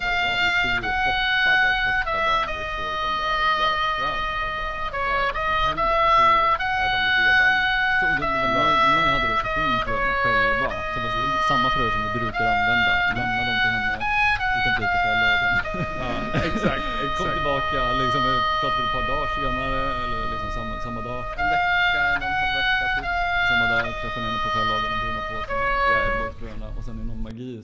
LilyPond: \new Staff \with { instrumentName = "oboe" } { \time 4/4 \tempo 4 = 73 f''4 fis''4. e''8 dis''4~ | dis''2 cis''8 dis''8 e''4 | fis''2 e''4. dis''8 | cis''4 dis''2 f''4 |
fis''4 gis''8 fis''8 f''4 dis''4~ | dis''1~ | dis''2 f''4 fis''4 | f''4 dis''2 cis''4 | }